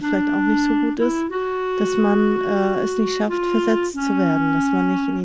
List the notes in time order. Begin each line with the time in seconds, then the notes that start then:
0.00 D4
0.97 E4
1.29 F#4
3.27 F4
3.93 C#4